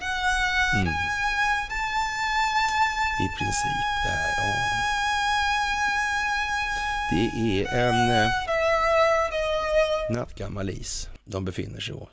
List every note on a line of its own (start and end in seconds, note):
0.00 0.85 F#5
0.85 1.69 G#5
1.69 3.38 A5
3.38 7.60 G#5
7.64 8.47 F#5
8.47 9.30 E5
9.30 10.15 D#5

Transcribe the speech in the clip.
Mm. I princip det här, ja. Det är en eh, nattgammal is de befinner sig